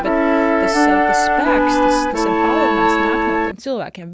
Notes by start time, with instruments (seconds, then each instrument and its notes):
0.00 bassoon C#4, clarinet E4, oboe A4, flute E5
0.72 clarinet D4, bassoon D4, flute F#5
1.42 bassoon B3, oboe B4, flute G#5
2.11 bassoon A3, clarinet E4, oboe C#5, flute A5